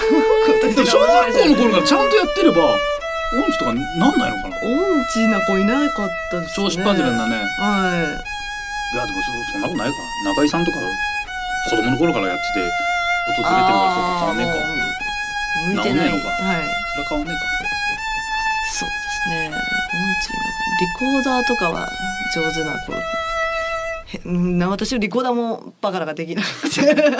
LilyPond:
\new Staff \with { instrumentName = "violin" } { \time 4/4 \tempo 4 = 80 a'4 b'4 cis''4 d''4 | e''4 fis''4 e''2~ | e''4 fis''2 gis''4~ | gis''4 ais''4 gis''4 fis''4 |
f''2. fis''4 | gis''4 f''2 fis''8 gis''8 | a''4 gis''4 fis''8 gis''8 a''4 | gis''4 fis''4. e''4. | }